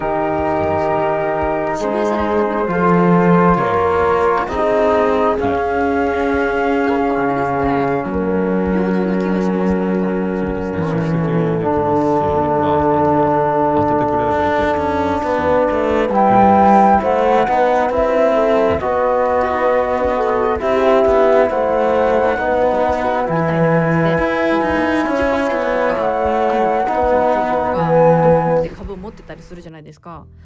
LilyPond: <<
  \new Staff \with { instrumentName = "flute" } { \time 4/4 \tempo 4 = 67 ais'2 c''2 | cis''4 dis''4 f''2~ | f''4 fis''2.~ | fis''1~ |
fis''2 g''4 fis''4 | e''4 dis''2 e''4 | fis''2 gis''2~ | gis''4 fis''2 gis''4 | }
  \new Staff \with { instrumentName = "horn" } { \time 4/4 g'2 gis'4 a'4 | ais'4 gis'2.~ | gis'4 ais'2.~ | ais'8 a'2.~ a'8~ |
a'4 b'2 c''8 b'8~ | b'8 a'8 b'4. a'8 g'4 | c''4 b'2. | cis''2 b'2 | }
  \new Staff \with { instrumentName = "trombone" } { \time 4/4 dis'2. f'4~ | f'4 dis'4 cis'2~ | cis'1~ | cis'4 d'2.~ |
d'2 e'4. dis'8 | e'4 fis'2 e'4~ | e'4 dis'4 e'2~ | e'2 dis'4 b4 | }
  \new Staff \with { instrumentName = "cello" } { \time 4/4 dis2 gis4 f4 | ais4 c'4 cis'2 | cis4 fis2. | e4 d2. |
d'8 cis'8 b8 a8 g4 a8 b8 | c'4 b2 c'8 b8 | a4 b4 e4 e'8 dis'8 | cis'8 b8 a4 b4 e4 | }
>>